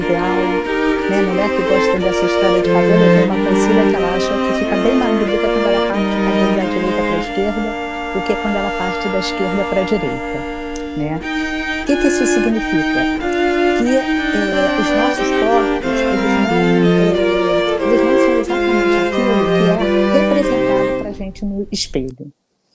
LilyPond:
<<
  \new Staff \with { instrumentName = "violin" } { \time 4/4 \tempo 4 = 91 ais'2 c''4 d''4 | c''4 ais'4 dis''2 | d''4 dis''4 f''2~ | f''1~ |
f''4 g''4 gis''4 g''4 | f''4 g''2. | f''4. dis''8 d''4 c''4 | f''4 dis''4 d''4 c''4 | }
  \new Staff \with { instrumentName = "violin" } { \time 4/4 f'4 g'4. a'8 ais'4 | a'4 g'2 f'4~ | f'4 ais'4 c''4 ais'4~ | ais'1~ |
ais'1~ | ais'2 d''4 g'4 | c''8 ais'8 a'4 ais'8. a'16 g'4 | c''2 b'4 g'4 | }
  \new Staff \with { instrumentName = "viola" } { \time 4/4 d'4 dis'2 f'4~ | f'8 dis'8 d'4 c'2 | ais4 dis'2 d'4~ | d'1~ |
d'4 dis'4 f'4 dis'4 | f'4 dis'4 d'4 dis'8 d'8 | c'4 f'2 e'4 | f'4 g'4 f'8 dis'4. | }
  \new Staff \with { instrumentName = "cello" } { \time 4/4 ais4 dis'8 d'8 c'4 ais4 | f4 g4 c'4 a4 | ais4 g4 gis4 ais4~ | ais1~ |
ais4 dis'4 d'4 dis'4 | d'4 dis'8 d'8 c'8 b8 c'8 ais8 | a8 g8 f4 ais2 | gis4 g8 f8 g4 c4 | }
>>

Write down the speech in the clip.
ideal. Né? Mulher que gosta dessa história de cabelo, eu tenho uma conhecida que ela acha que fica bem mais bonita quando ela parte o cabelo da direita para a esquerda do que quando ela parte da esquerda para a direita. Né? O que, que isso significa? Que é, os nossos corpos eles não é, eles não são exatamente aquilo que é representado para a gente no espelho.